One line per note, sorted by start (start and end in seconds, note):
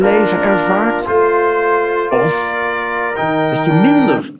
0.00 1.05 A#3
0.00 1.04 D4
0.00 2.10 F4
0.00 1.05 A#4
1.04 2.10 A3
1.04 3.15 F4
1.04 2.10 C5
2.10 3.16 A#3
2.10 4.20 A#4
2.10 3.15 D5
3.16 4.21 D#3
3.16 3.68 D#4
3.16 4.21 G5
3.68 4.21 D4